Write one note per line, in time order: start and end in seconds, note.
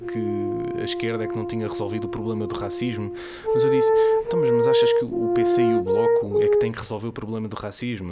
0.00 3.43 F4
3.43 4.25 A4
4.25 5.06 A#4
5.11 5.86 F4
5.86 6.26 A#4
6.30 6.71 G#4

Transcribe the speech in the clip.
que a esquerda é que não tinha resolvido o problema do racismo, mas eu disse: então, mas, mas achas que o PC e o Bloco é que têm que resolver o problema do racismo?